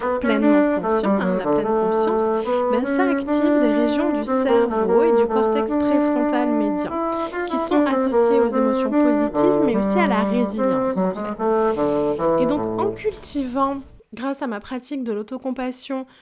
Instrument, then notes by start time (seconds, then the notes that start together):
bassoon
0.00 B3
0.22 C#4
0.41 D4
0.82 A3
1.02 G3
1.21 F#3
1.43 D3
1.62 A3
2.44 B3
2.81 C#4
3.26 D4
4.26 C4
4.47 A#3
4.69 A3
4.86 A#3
5.27 A3
5.67 D4
6.89 E4
7.31 F4
7.49 E4
7.70 D4
7.89 C4
8.10 A#3
8.50 C4
8.89 D4
9.32 D3
9.72 G3
10.57 C4
10.95 F#3
11.14 G#3
11.38 A3
11.75 D3
12.17 E3
12.54 A2